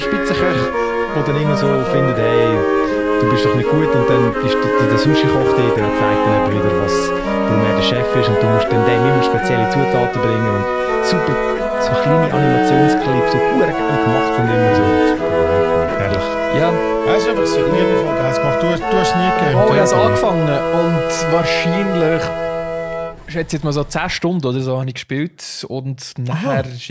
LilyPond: <<
  \new Staff \with { instrumentName = "flute" } { \time 4/4 \tempo 4 = 83 cis''2 dis''4. cis''8 | c''4 cis''4 c''4 ais'4 | gis'4 cis''4 dis''4. e''8 | fis''2 dis''2 |
e''4 fis''4 gis''4 fis''4~ | fis''4 e''2 cis''4 | b'4 e''4 fis''4 dis''4 | e''1 | }
  \new Staff \with { instrumentName = "violin" } { \time 4/4 gis'4 ais'2 gis'8 g'8 | gis'4. g'8 gis'4 g'4 | dis'4 gis'4 ais'4 gis'4 | fis'4 ais'4 b'2~ |
b'4 a'4 gis'4 cis''4 | b'8 a'8 gis'4 b'4. a'8 | gis'8 a'8 b'4 cis''4 b'4~ | b'1 | }
  \new Staff \with { instrumentName = "cello" } { \time 4/4 f'2 ais4 dis'4~ | dis'4 cis'4 dis'4. cis'8 | c'4 cis'2 b4 | cis'4 fis'2. |
b4 dis'4 e'2 | dis'4 b4 e'2~ | e'2 a'4 fis'4 | gis'1 | }
  \new Staff \with { instrumentName = "bassoon" } { \time 4/4 cis'8 c'8 ais8 gis8 g8 f8 dis4 | gis4 ais4 c'8 cis'8 dis'8 dis8 | gis4 f4 g4 gis4 | ais4 fis4 b4 a4 |
gis4 fis4 e4 a4 | b4 e4 gis4 a4 | e8 fis8 gis4 a4 b4 | e1 | }
>>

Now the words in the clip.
Spitzenköche, wo dann irgendwie so finden, hey, du bist doch nicht gut und dann ist die- die- der Sushi-Koch der, der zeigt dann eben wieder, was, warum er der Chef ist und du musst dann dem immer spezielle Zutaten bringen und super so kleine Animationsclips, so hure geil gemacht sind immer so. super geil gemacht. Herrlich. Ja, Er ist einfach so liebevoll geil gemacht. Du, hast- du hast nie gegeben. Oh, ich habe es angefangen und wahrscheinlich, ich schätze jetzt mal so 10 Stunden oder so habe ich gespielt und nachher ist